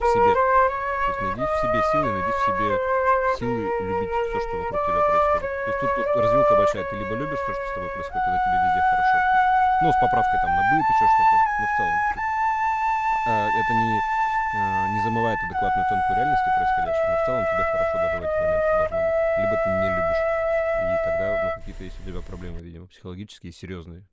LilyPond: \new Staff \with { instrumentName = "flute" } { \time 4/4 \tempo 4 = 89 ais'8 c''8 cis''4 dis''4 cis''4 | c''4 ais'2 d''4 | cis''4 d''4 cis''2 | fis''2.~ fis''8 g''8 |
a''4 gis''4 a''2~ | a''2. fis''4~ | fis''4 e''2 dis''4 | e''1 | }